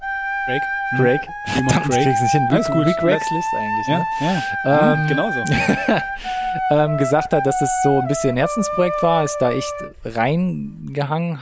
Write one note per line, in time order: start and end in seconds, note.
0.00 1.24 G5
1.26 1.88 G#5
1.90 2.50 G5
2.50 3.10 E5
3.10 4.33 A5
4.33 6.19 G5
6.21 6.83 F#5
6.85 7.12 E5
7.12 7.27 F#5
7.30 7.45 G5
7.45 8.05 F#5
8.05 8.36 E5
8.38 9.93 D5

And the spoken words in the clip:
Craig? Hm? Greg, Fremont verdammt, ich Craig. krieg's nicht hin, Alles wie, gut. wie Gregs List eigentlich, Ja, ne? ja. Ähm, Hm, genauso. ähm, gesagt hat, dass es so ein bisschen ein Herzensprojekt war, es da echt reingehangen